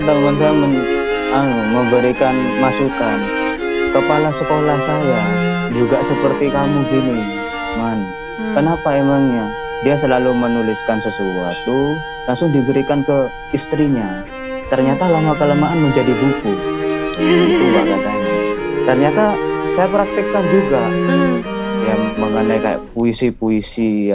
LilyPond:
<<
  \new Staff \with { instrumentName = "violin" } { \time 4/4 \tempo 4 = 84 dis''4 f''4 g''4 gis''4 | g''4 f''4 e''4 f''4 | ais'4 dis''4 f''4 g''4~ | g''1~ |
g''1~ | g''4 f''2 dis''4~ | dis''8 cis''8 c''4 ais'2 | c''4 cis''4 dis''2 | }
  \new Staff \with { instrumentName = "violin" } { \time 4/4 c''8 ais'8 gis'4 ais'4 c''4 | ais'4 gis'8 ais'8 c''2 | f'4 ais'2.~ | ais'1~ |
ais'1 | c''2 ais'8 gis'8 g'4 | gis'8 ais'8 c''8 gis'4. g'4 | gis'2 ais'4 gis'4 | }
  \new Staff \with { instrumentName = "viola" } { \time 4/4 gis'8 fis'8 f'8 dis'8 cis'4 dis'4 | cis'8 dis'8 f'4 g'4 gis'4 | d'4 dis'4. d'8 dis'4~ | dis'1~ |
dis'1~ | dis'2 d'4 dis'4 | c'8 ais8 c'8 dis'8 f'4 dis'4~ | dis'4 f'4 ais4 c'4 | }
  \new Staff \with { instrumentName = "cello" } { \time 4/4 gis4 cis'8 c'8 ais4 gis4 | ais8 c'8 cis'4 c'4 f4 | ais8 gis8 g8 dis8 ais4 dis4~ | dis1~ |
dis2. dis'8 d'8 | c'8 ais8 gis8 f8 ais4 dis4 | f8 g8 gis4 d4 dis4 | gis8 g8 f4 g4 gis4 | }
>>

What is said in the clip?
teman saya men- anu, memberikan masukan. Kepala sekolah saya juga seperti kamu gini, man. Hmm. Kenapa emangnya? Dia selalu menuliskan sesuatu, langsung diberikan ke istrinya. Ternyata lama kelamaan menjadi buku. Itu mbak katanya. Ternyata saya praktekkan juga Hmm. yang mengenai kayak puisi-puisi